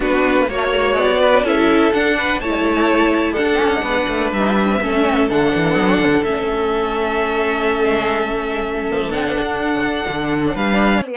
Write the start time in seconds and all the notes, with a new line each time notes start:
0.00 B3 D4 F#4 B4
0.49 A#3 F#4 C#5
0.96 B3 D5
1.20 B4
1.44 C#4 E4 A4 E5
1.93 D4 F#5
2.17 B4
2.40 A3 E4 C#5 A5
3.32 D4 A4 F#5
3.63 C#4
3.81 B3 B4
4.08 A3
4.32 G3 E5
4.80 A3 C#4 A4
5.29 D3 D4 F#5
5.55 E3
5.75 F#3
5.99 D3
6.23 A3 C#4 E5
9.09 D4 F#5
10.08 D3
10.54 G3 B4 F5